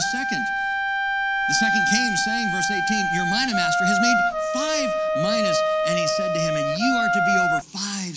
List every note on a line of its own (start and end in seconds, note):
0.00 3.49 G5
3.50 4.31 F5
4.31 6.77 D#5
6.78 7.60 F5